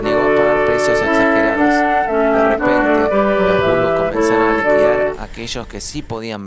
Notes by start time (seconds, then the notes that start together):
0.00 D3 F#4 A4 D5
1.01 C#4 E4 E5
1.54 D4 F#5
2.07 A3 C#4 E5
2.31 G4
2.56 B3 D4 F#4 D5
2.83 A3
3.10 G3 G4 B4
3.37 F#3
3.60 E3 E5
4.11 A3 E4 A4 C#5
4.62 D3 F#4 D5